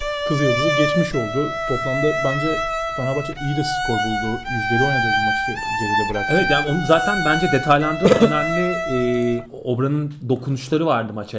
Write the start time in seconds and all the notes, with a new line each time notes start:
0.00 D5
1.13 E5
3.36 F#5
4.44 G5
5.56 A5
6.14 G5
6.66 F#5
7.80 E5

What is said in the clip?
Kızıldız'ı geçmiş oldu. Toplamda bence Fenerbahçe iyi de skor buldu. Yüzdeli oynadığı bir maçı geride bıraktı. Evet yani onu zaten bence detaylandırılan önemli e, Obra'nın dokunuşları vardı maça.